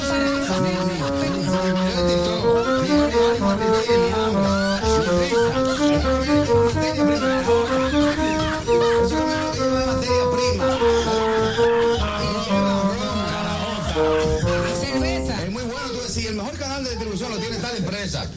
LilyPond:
\new Staff \with { instrumentName = "bassoon" } { \time 4/4 \tempo 4 = 125 cis'4 fis4 cis4 fis4 | f4 ais8 c'8 d'8 ais8 g8 a8 | ais8 a8 g4 a8 f8 ais8 c'8 | d'8 c'8 d'8 ais8 dis'8 d'8 c'8 ais8 |
c'8 d'8 dis'4 ais4 dis'4 | c'4 b4 c'8 ais8 a4 | ais4 gis4 g4 gis4~ | gis4 dis4 f4 c4 | }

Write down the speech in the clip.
pero para eso ni, se ni, hace ni, ni video de TikTok, ni everybody want revivir, ni hambre, ni risa. Esos camiones llevan materia prima, caraota. Esos camiones lo que llevan es materia prima. La- y llevan romo. Es muy bueno tú decir, el mejor canal de distribución lo tiene tal empresa.